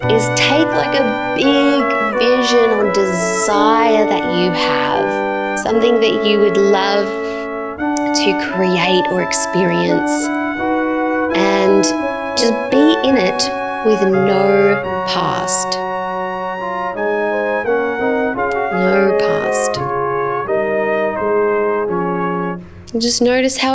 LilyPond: <<
  \new Staff \with { instrumentName = "trumpet" } { \time 4/4 \tempo 4 = 85 fis''4 g''4 fis''8 e''8 d''4 | e''4 fis''2 g''4 | e''2. fis''4 | a''2 fis''2 |
gis''2 a''8 gis''4. | f''4 ais''2. | gis''4 fis''4 f''4 dis''4 | cis''4 dis''4 c''4 cis''4 | }
  \new Staff \with { instrumentName = "horn" } { \time 4/4 b'2 cis''4 b'4~ | b'8 a'4. b'2 | a'1~ | a'2. b'4~ |
b'4 cis''2.~ | cis''1~ | cis''8 c''8 ais'4 gis'8 cis''4 c''8 | gis'4 ais'4 gis'2 | }
  \new Staff \with { instrumentName = "trombone" } { \time 4/4 d'2 cis'4 fis'4 | e'4 d'2. | cis'2. d'4 | e'8 d'8 e'4 d'8 e'8 fis'4 |
e'2 fis'2 | gis'4 fis'2~ fis'8 f'8 | dis'4 cis'8 dis'8 f'16 fis'16 gis'4 fis'8 | f'4 dis'2 cis'4 | }
  \new Staff \with { instrumentName = "tuba" } { \time 4/4 b,4 b4 ais4 b4 | cis'4 d'4 b4 g4 | a2. d'4 | cis'2 d'4 dis'4 |
e'8 dis'8 cis'8 b8 a8 b8 cis'4 | cis4 fis2. | gis4 ais8 c'8 cis'4 gis4 | cis4 g4 gis4 f4 | }
>>